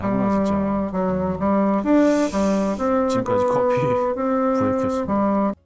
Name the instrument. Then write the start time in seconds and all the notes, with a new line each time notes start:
bassoon
0.01 G3
0.92 F#3
1.39 G3
1.83 D4
2.31 G3
2.77 C4
3.24 B3
4.15 C4
5.06 G3